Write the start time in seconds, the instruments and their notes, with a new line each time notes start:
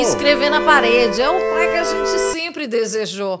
0.00 cello G#3, viola F4, violin B4 D5
1.18 cello A3, viola A4, violin C5 E5
1.77 viola G4, violin B4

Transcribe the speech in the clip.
escrever na parede. É o pai que a gente sempre desejou.